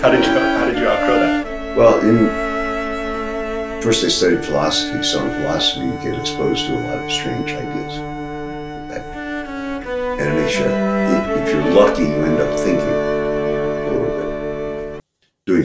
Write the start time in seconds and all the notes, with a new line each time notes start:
0.00 C#4 E4 A#4 G5
0.36 A4
0.73 D4 F5
1.42 A3 C#4 E5
4.28 D4 F#5
5.74 D3
9.13 D4
9.45 C#4
9.84 B3 B4
10.21 A3
10.53 G3 E5
11.25 A3 C#4 A4
11.61 D5
11.96 D3 A3 F#4